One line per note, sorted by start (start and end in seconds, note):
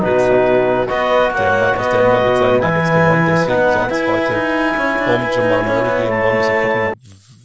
0.00 0.88 B2
0.00 0.86 D#4
0.00 0.87 F#4
0.00 0.88 B4
0.87 1.30 B3
0.87 2.59 F#4
0.87 1.30 B4
0.87 1.31 D#5
1.30 1.73 A#3
1.30 1.77 C#5
1.30 1.76 F#5
1.76 2.19 B3
1.76 4.76 B4
1.76 2.60 D#5
2.20 2.61 B2
2.60 3.47 E3
2.60 3.47 E4
2.60 3.46 G#5
3.47 3.89 B3
3.47 3.89 D#4
3.47 3.90 F#5
3.89 6.91 E4
3.89 4.32 E4
3.89 6.05 G#5
4.32 4.75 D#4
4.76 4.98 C#4
4.76 5.19 C#5
4.99 5.20 D4
5.21 5.41 E4
5.21 5.63 B4
5.41 5.62 D#4
5.63 5.85 C#4
5.63 6.93 C#5
5.85 6.07 B3
6.07 6.93 A3
6.07 6.94 A5